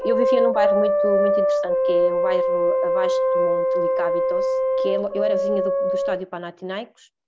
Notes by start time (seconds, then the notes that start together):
0.00 C5
0.54 D5
1.67 C5
5.08 C#5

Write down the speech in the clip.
Eu vivia num bairro muito, muito interessante, que é o bairro abaixo do Monte Licávitos, que é, eu era vizinha do, do estádio Panathinaikos,